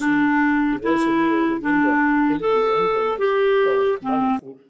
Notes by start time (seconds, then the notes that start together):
0.00 D4
0.82 E4
1.61 D4
2.40 A4
3.18 G4
4.02 C4